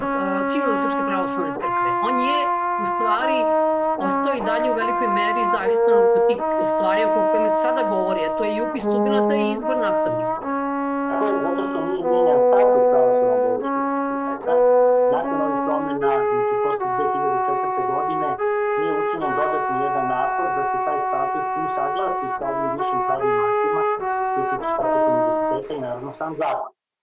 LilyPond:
\new Staff \with { instrumentName = "trombone" } { \time 4/4 \tempo 4 = 75 cis'2 f'2 | dis'4 cis'8 dis'8 f'4 ais4 | dis'2. gis4 | dis'4 cis'2 b4~ |
b4 cis'4 b4 cis'4 | gis'4 fis'2 gis'4 | fis'1 | e'8 fis'8 gis'4 fis'8. e'16 dis'4 | }